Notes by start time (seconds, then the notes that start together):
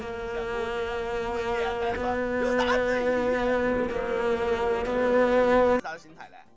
0.00 A#3
1.95 B3
3.89 A#3
4.85 B3